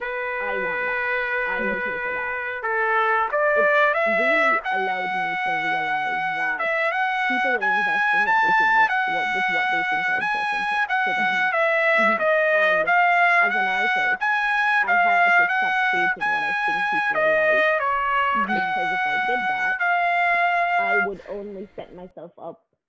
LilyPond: \new Staff \with { instrumentName = "trumpet" } { \time 4/4 \tempo 4 = 91 b'1 | a'4 d''4 e''4 fis''4~ | fis''2 e''8 fis''4 gis''8~ | gis''8 a''4 fis''2 gis''8~ |
gis''8 fis''4 e''4 dis''4 f''8~ | f''8 fis''4 gis''4 f''4 fis''8~ | fis''8 gis''4. dis''4 cis''4 | fis''2 f''2 | }